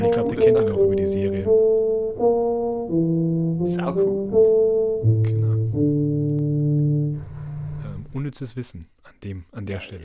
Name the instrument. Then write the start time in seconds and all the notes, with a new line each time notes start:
tuba
0.00 A#3
0.37 A3
0.74 G3
1.44 A3
2.19 A#3
2.89 E3
3.59 F3
3.94 G3
4.31 A3
5.02 A2
5.73 D3